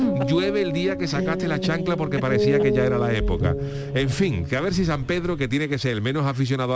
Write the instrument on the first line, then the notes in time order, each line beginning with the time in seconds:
tuba
0.00 C#4
1.15 F#3
2.26 G#3
3.40 C#3